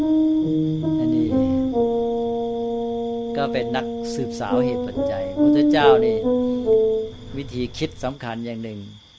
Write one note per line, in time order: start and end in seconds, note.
0.00 0.42 D#4
0.42 0.82 D#3
0.82 1.25 D#4
1.30 1.72 C4
1.72 4.50 A#3
4.50 4.92 B3
4.95 5.36 C#4
5.36 5.79 D4
5.80 6.23 A3
6.23 6.64 B3
6.64 7.07 A3